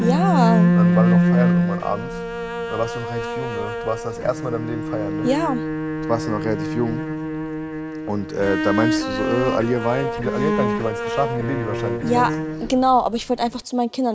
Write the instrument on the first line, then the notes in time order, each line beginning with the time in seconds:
cello
0.00 F3
1.80 A#3
4.24 D#3
8.42 D#4
9.00 C4
9.62 A#3
10.22 G#3
10.80 A#3
11.40 A#2
12.01 D#3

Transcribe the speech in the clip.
Ja. Dann waren wir noch feiern irgendwann abends. Und dann warst du noch relativ jung, ne? Du warst das erste Mal in deinem Leben feiern, ne? Ja. Du warst ja noch relativ jung. Und äh, da meinst du so, äh, Alia weint. Und Alia hat gar nicht geweint, ist geschlafen wie ein Baby wahrscheinlich. Ja, Genau, aber ich wollte einfach zu meinen Kindern.